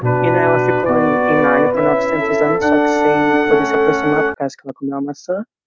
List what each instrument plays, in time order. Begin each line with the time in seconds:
0.00 tuba B2, trombone D4, horn F#4, trumpet B4
0.85 tuba B3, trombone F#4, horn B4, trumpet D5
1.73 tuba C#4, trombone E4, trumpet E5
2.18 horn A4
2.60 trombone D4, tuba D4, trumpet F#5
3.47 tuba A3, trombone C#4